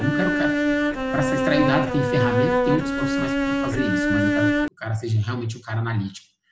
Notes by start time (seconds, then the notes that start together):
0.00 D4
0.94 C4
1.87 B3
2.79 C#4
3.75 D4